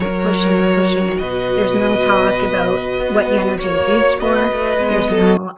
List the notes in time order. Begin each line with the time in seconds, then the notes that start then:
0.00 F#3 F#4 A#4 C#5
1.18 B2 B4 D#5
2.99 B3
3.57 A#3 C#5
4.19 B3 B4 D#5
4.51 A3
4.77 G#3 B3
5.10 F#3 A4